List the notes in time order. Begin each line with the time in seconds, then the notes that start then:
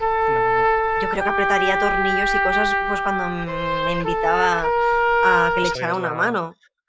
0.00 A4
1.19 G4
3.47 C5
4.04 A4
4.63 A#4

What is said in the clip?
No, no. Yo creo que apretaría tornillos y cosas, pues cuando me invitaba a que le echara una la, mano.